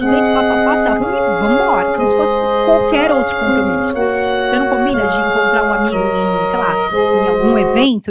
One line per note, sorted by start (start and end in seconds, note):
0.00 0.99 C4
0.00 3.94 G#4
0.00 1.02 D#5
0.00 0.98 F#5
1.00 1.98 C#4
1.00 1.97 C#5
1.00 1.98 F5
1.97 2.97 G#3
1.97 2.95 C5
1.97 2.94 D#5
2.94 3.45 C#4
2.94 6.88 C#5
2.94 3.93 F5
3.45 3.94 C4
3.94 4.92 A#3
3.94 4.92 F#4
3.94 4.93 F#5
4.93 5.92 G#3
4.93 5.91 G#4
4.93 5.91 F5
5.91 6.90 F#3
5.91 6.90 A#4
5.91 7.86 D#5
6.91 7.86 G#3
6.91 7.36 G#4
6.91 7.86 C5
7.36 7.85 F#4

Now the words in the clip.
os dentes, papapá, se arruma e vambora, como se fosse qualquer outro compromisso. Você não combina de encontrar um amigo em, sei lá, em algum evento